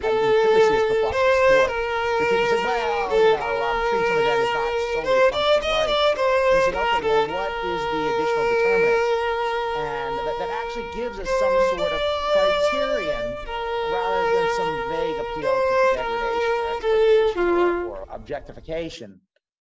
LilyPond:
\new Staff \with { instrumentName = "violin" } { \time 4/4 \tempo 4 = 107 a'2 c''4 ais'4~ | ais'4. a'8 ais'2~ | ais'4 c''8 d''8 dis''8 d''8 c''4 | ais'8 a'8 ais'2.~ |
ais'1 | c''4 d''2. | ais'2.~ ais'8 c''8~ | c''8 ais'4. a'4 f'4 | }